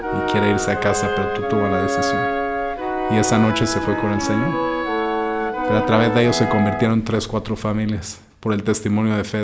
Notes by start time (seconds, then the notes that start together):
0.00 D#4 F#4 A#4 F#5
0.71 G#3 G#4 C5
1.41 C#4 C#5 F5
2.76 D#4 F#4 B4 F#5
3.46 E4 G#5
3.81 D#4
4.16 C#4 C#5
4.50 B3
4.83 A3 F#5
5.52 B3 D#4 B4
5.89 A4
6.21 E3 B3 G#4 E5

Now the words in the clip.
Y quiere irse a casa, pero tú toma la decisión. Y esa noche se fue con el Señor. Pero a través de ellos se convirtieron tres, cuatro familias por el testimonio de fe